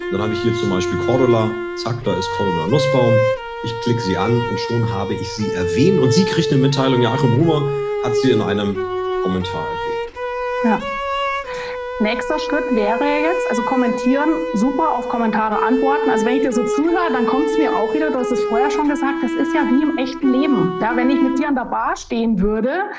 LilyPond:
\new Staff \with { instrumentName = "violin" } { \time 4/4 \tempo 4 = 89 f'2. ais'4 | c''4 ais'2. | a'2 ais'4 gis'4~ | gis'4 fis'4 ais'4 b'4 |
cis''4 b'2.~ | b'2. a'4~ | a'8 gis'8 a'2 gis'4 | e'2 fis'4 e'4 | }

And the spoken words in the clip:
Dann habe ich hier zum Beispiel Cordula, zack, da ist Cordula Nussbaum. Ich klicke sie an und schon habe ich sie erwähnt. Und sie kriegt eine Mitteilung, ja, Achim Rumer hat sie in einem Kommentar erwähnt. Ja. Nächster Schritt wäre jetzt, also kommentieren, super, auf Kommentare antworten. Also wenn ich dir so zuhöre, dann kommt es mir auch wieder, du hast es vorher schon gesagt, das ist ja wie im echten Leben. Ja, wenn ich mit dir an der Bar stehen würde